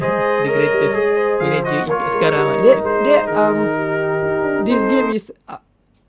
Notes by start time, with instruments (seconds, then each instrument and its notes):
0.00 tuba G#3, trombone G#4, horn C5, trumpet D#5
0.45 trombone A#4, horn C#5
0.72 tuba G3
0.93 tuba G#3, trombone G#4
1.15 horn C5
1.39 tuba F3, trumpet F5
1.64 trombone F#4, trumpet D#5
1.86 tuba A#3, trombone F4, horn A#4, trumpet C#5
2.12 tuba G#3
2.33 tuba G3, trombone D#4
2.83 tuba G#3, trumpet C5
3.10 horn G#4
3.26 tuba D#3, trumpet A#4
3.75 horn G4
4.21 tuba D#4
4.42 tuba D4
4.68 tuba C4, horn A4, trumpet C5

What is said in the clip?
The greatest Manager impact sekarang lah. Dia, dia, um, this game is, uh,